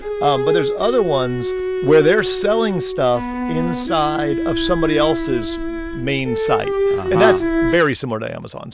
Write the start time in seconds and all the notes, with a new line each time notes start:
0.00 G#4
0.80 F#4
3.13 B3
3.87 E4
6.24 A4
6.62 G4
7.03 F#4
7.39 E4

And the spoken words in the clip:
Um, but there's other ones where they're selling stuff inside of somebody else's main site, and that's very similar to Amazon.